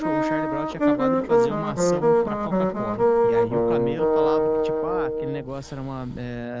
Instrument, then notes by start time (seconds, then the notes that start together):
bassoon
0.00 D#4
0.79 D4
0.97 C4
1.28 A#3
1.48 G#3
1.76 F3
2.00 A#3
2.24 G#3
2.50 F#3
2.73 G#3
2.97 A#3
3.49 A#2
3.97 D#3